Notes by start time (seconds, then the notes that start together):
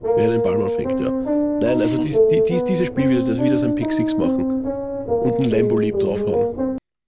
0.03 A#3
0.84 C4
1.25 D4
1.66 D#4
2.12 A3
2.50 B3
2.96 C4
3.38 D4
3.81 D#4
4.21 C4
4.64 C#4
5.08 A#3
5.49 G#3
5.92 G3
6.13 G#3
6.32 A#3
6.57 C4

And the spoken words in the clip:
Wer den Ball mal fängt, ja. Nein, also dies, die, dies, dieses Spiel wird das wieder sein Pick 6 machen. Und ein Lambo Leap draufhauen.